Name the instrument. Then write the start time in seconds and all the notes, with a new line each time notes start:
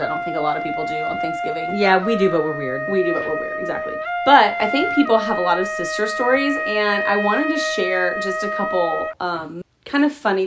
trumpet
0.00 F5
2.01 D#5
4.04 F5
5.05 D#5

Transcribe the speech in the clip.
I don't think a lot of people do on Thanksgiving. Yeah, we do, but we're weird. We do, but we're weird. Exactly. But I think people have a lot of sister stories, and I wanted to share just a couple um, kind of funny.